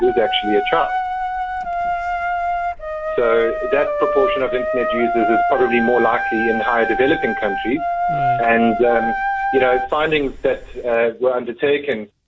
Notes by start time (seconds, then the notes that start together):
0.00 F#5
1.64 F5
2.78 D#5
3.86 D5
4.44 D#5
4.98 F5
5.53 G5
7.74 F5
8.81 G5